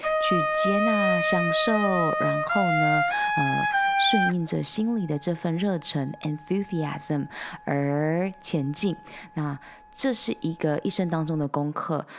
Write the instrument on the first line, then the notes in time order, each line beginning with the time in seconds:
trumpet
0.03 D#5
2.49 F5
3.11 G#5
3.73 G5
4.32 G#5